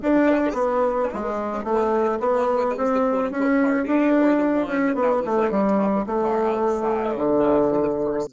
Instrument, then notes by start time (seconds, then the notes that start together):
bassoon
0.02 D4
0.53 B3
1.13 G#3
1.64 A3
2.20 B3
2.77 C4
3.31 C#4
3.86 D4
4.67 C#4
4.94 B3
5.25 A3
5.50 G3
6.06 A3
7.16 D3